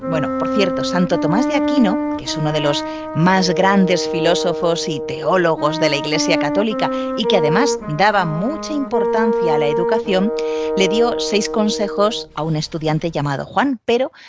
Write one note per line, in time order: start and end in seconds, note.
0.00 1.09 C4
1.09 2.20 D4
2.24 3.33 D#4
3.33 5.55 D#3
5.55 6.10 D#4
6.10 6.66 D4
6.69 7.22 C4
7.22 7.77 A#3
7.80 8.90 G#3
8.90 10.02 A#3
10.04 12.26 D#3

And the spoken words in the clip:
Bueno, por cierto, Santo Tomás de Aquino, que es uno de los más grandes filósofos y teólogos de la Iglesia Católica y que además daba mucha importancia a la educación, le dio seis consejos a un estudiante llamado Juan, pero